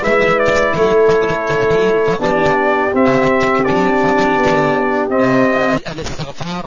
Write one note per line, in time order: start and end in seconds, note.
0.00 0.73 G#3
0.00 2.18 E4
0.00 0.72 B4
0.00 0.38 E5
0.38 0.75 D5
0.75 2.19 A3
0.75 2.19 A4
0.75 2.21 C#5
2.18 2.91 B3
2.18 2.91 D4
2.18 5.78 G4
2.18 2.94 D5
2.91 3.64 C4
2.91 4.36 C4
2.91 3.63 E5
3.63 5.10 D4
3.63 5.08 D5
4.36 5.08 B3
5.09 5.78 C4
5.09 5.78 D#5